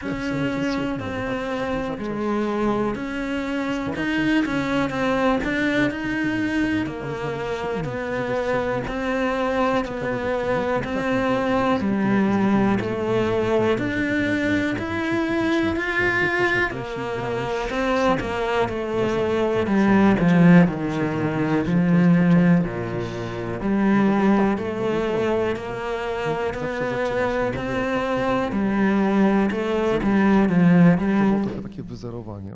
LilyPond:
\new Staff \with { instrumentName = "cello" } { \time 4/4 \tempo 4 = 61 cis'4 c'4 gis4 cis'4 | dis'8 cis'8 c'8 d'8 dis'4 ais4 | b4 c'4 b4 c'4 | g4 a4 d'4 e'4 |
f'4 ais4 c'8 ais8 a4 | g8 f8 dis4 f4 ais,4 | g4 a4 ais4 b4 | c'4 g4 a8 g8 f8 g8 | }